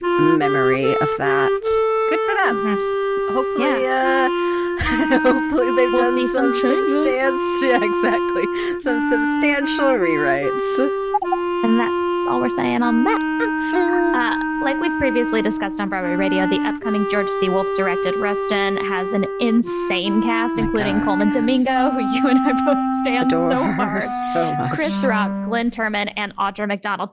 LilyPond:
\new Staff \with { instrumentName = "clarinet" } { \time 4/4 \tempo 4 = 75 f'8 g'8 a'8 g'8 a'4 g'4~ | g'4 f'4 dis'4 f'4 | g'4 f'2 d'4 | dis'8 f'8 g'4 f'2 |
dis'1 | d'4 g'2.~ | g'8 f'8 e'4 d'4 c'4~ | c'2 b4 g4 | }